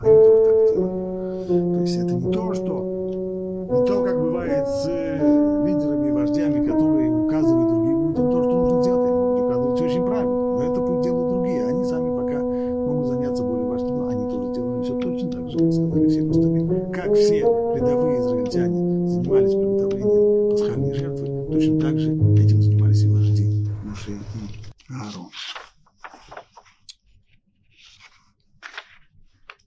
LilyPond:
\new Staff \with { instrumentName = "tuba" } { \time 4/4 \tempo 4 = 81 a4 fis4 f4 fis4~ | fis4 b4 cis'4 d'4~ | d'4 dis'4 e'4 b4~ | b1~ |
b1~ | b4 e8 dis8 e8 fis8 gis8 ais8 | b4 f4 g4 gis4 | cis4 dis4 gis,2 | }